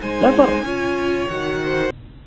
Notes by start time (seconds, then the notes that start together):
0.00 G#3 D#4 C5 G#5
0.62 C#4 F4 C#5
1.28 D#3 F#4 F#5
1.63 C5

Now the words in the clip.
لا فرق.